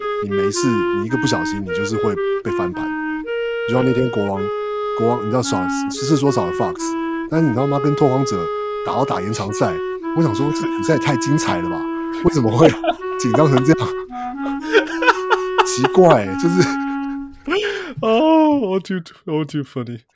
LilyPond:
\new Staff \with { instrumentName = "clarinet" } { \time 4/4 \tempo 4 = 111 gis'8 g'8 f'4 dis'4 ais'8 gis'8 | g'8 f'8 dis'4 ais'2 | gis'2 cis'4 gis'8 fis'8~ | fis'8 e'4 dis'8 gis'2~ |
gis'4. fis'4 e'4.~ | e'1 | fis'2 b8 cis'8 dis'8 e'8 | fis'2 cis'2 | }